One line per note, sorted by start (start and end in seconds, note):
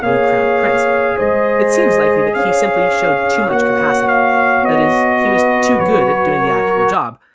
0.00 1.15 A#3
0.00 3.49 G#4
0.00 1.16 C#5
0.00 1.17 F5
1.16 2.35 G#3
1.16 2.31 C5
1.16 2.34 D#5
2.34 3.49 C#4
2.34 5.23 C#5
2.34 3.49 F5
3.49 4.61 A#3
3.49 6.94 F#4
3.49 4.07 F#5
4.07 4.64 F5
4.61 5.77 B3
4.61 5.79 D#5
5.23 6.38 B4
5.78 6.94 F#3
5.78 6.94 C#5
6.38 6.94 A#4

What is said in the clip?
new crowned prince, it seems likely that he simply showed too much capacity. That is, he was too good at doing the actual job,